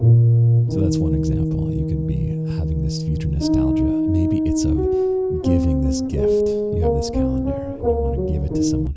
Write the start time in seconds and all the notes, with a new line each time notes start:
0.00 A#2
0.68 D#3
3.40 D#4
4.76 F#4
5.43 C4
6.15 G#3
6.81 A#3
7.13 C4
7.44 C#4
7.83 A#3
8.16 F#3
8.50 D#3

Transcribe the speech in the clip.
So that's one example. You could be having this future nostalgia. Maybe it's of giving this gift. You have this calendar and you want to give it to someone